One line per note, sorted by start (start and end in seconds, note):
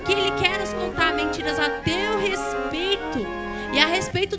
0.00 0.46 C#3
0.00 0.69 G#4
0.00 0.45 C#5
0.00 0.46 F5
0.46 0.92 G#3
0.46 0.70 C5
0.46 0.92 D#5
0.70 0.93 F#4
0.70 0.93 A#4
0.92 1.14 C#4
0.92 1.15 F4
0.92 1.39 G#4
0.92 1.37 F5
1.15 1.38 C4
1.15 1.38 D#4
1.37 1.84 A#3
1.37 1.84 C#4
1.37 1.83 A#4
1.37 1.81 G5
1.81 2.30 G#3
1.81 2.31 D#4
1.81 2.28 C5
1.81 2.27 G#5
2.28 2.52 C#4
2.28 2.98 C#4
2.28 2.73 G#4
2.28 2.75 F5
2.52 2.72 C4
2.72 3.17 A#3
2.72 3.65 C#5
2.72 2.98 G5
2.98 3.18 D#4
2.98 3.08 F#5
3.08 3.19 G5
3.17 4.08 G#3
3.17 3.64 F4
3.17 4.11 G#5
3.64 4.09 D#4
3.64 4.11 C5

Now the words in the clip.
que ele quer nos contar? Mentiras a teu respeito e a respeito